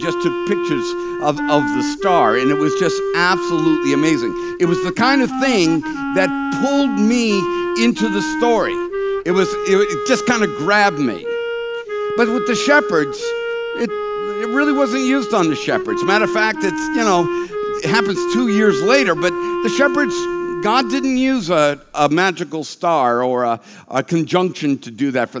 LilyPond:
\new Staff \with { instrumentName = "clarinet" } { \time 4/4 \tempo 4 = 91 f'2 d'4 g'4~ | g'4 f'2 fis'8 dis'8 | c'8 cis'16 dis'16 cis'2 f'4 | dis'4 f'8 g'8 gis'2~ |
gis'4 ais'4 gis'2 | ais'4 gis'2~ gis'8. fis'16 | f'4 dis'4 f'8 gis'8 g'8 f'8 | g'4 f'2. | }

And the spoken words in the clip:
just took pictures of, of the star. And it was just absolutely amazing. It was the kind of thing that pulled me into the story. It was it just kind of grabbed me. But with the shepherds, it it really wasn't used on the shepherds. Matter of fact, it's, you know, it happens two years later, but the shepherds, God didn't use a, a magical star or a, a conjunction to do that for